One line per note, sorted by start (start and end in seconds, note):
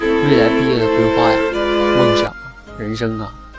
0.00 1.53 A3
0.00 0.74 C4
0.00 0.74 E4
0.00 0.76 A4
0.74 1.49 E4
0.74 1.51 A4
0.74 1.53 C5
1.49 2.27 G#3
1.49 2.25 F4
1.49 2.27 B4
1.49 2.27 D5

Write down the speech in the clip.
未来毕业的规划呀，梦想啊，人生啊，